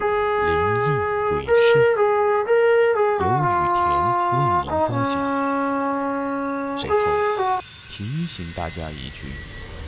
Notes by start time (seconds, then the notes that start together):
0.00 G#4
1.47 A#4
1.96 G#4
2.46 A#4
2.95 G#4
3.19 F#4
3.42 F4
4.70 D#4
4.90 C#4
6.88 G#4
7.37 F#4